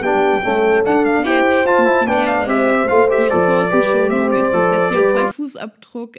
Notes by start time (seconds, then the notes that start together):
0.00 B3 D4 G4 G5
0.43 A3 C#4 A4
0.84 D4 F#5
1.05 F5
1.24 E4 G4 C5 G5
1.65 F4 A5
1.85 E4
2.06 B3 D4 D5 G5
2.26 F5
2.46 C4 G4 C5 E5
2.88 A3 F4 F5
3.09 G4 E5
3.29 F3 A4 D5
3.69 G3 G4 B4
4.09 C4 C5 E5
4.31 D5
4.52 F3 A4
4.91 G3 G4 B4
5.16 F4